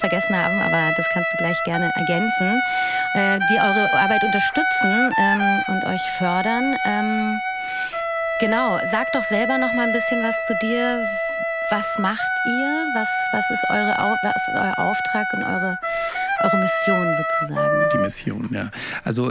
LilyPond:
\new Staff \with { instrumentName = "trumpet" } { \time 4/4 \tempo 4 = 106 e''2. fis''4~ | fis''2 g''2 | fis''4 a''8 g''8 fis''2~ | fis''2 e''2~ |
e''1~ | e''4. fis''2~ fis''8~ | fis''1 | e''8 fis''16 g''16 e''2 d''4 | }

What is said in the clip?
vergessen haben, aber das kannst du gleich gerne ergänzen, äh, die eure Arbeit unterstützen ähm, und euch fördern. Ähm, genau, sag doch selber noch mal ein bisschen was zu dir was macht ihr? Was, was, ist eure, was ist euer Auftrag und eure, eure Mission sozusagen? Die Mission, ja. Also